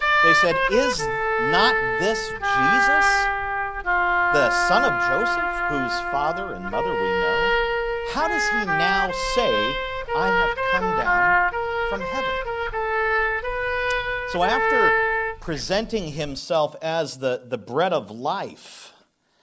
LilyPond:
\new Staff \with { instrumentName = "oboe" } { \time 4/4 \tempo 4 = 125 d''4 c''8 b'8 a'2~ | a'4 g'2. | f'1~ | f'2 ais'2~ |
ais'4 gis'4 g'4 c''4~ | c''4 ais'4 c''8 a'8 f'4 | ais'4 c''4 ais'8 a'4. | b'2 a'2 | }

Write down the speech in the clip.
they said, Is not this Jesus? The son of Joseph, whose father and mother we know, how does he now say, I have come down from heaven? So after presenting himself as the, the bread of life,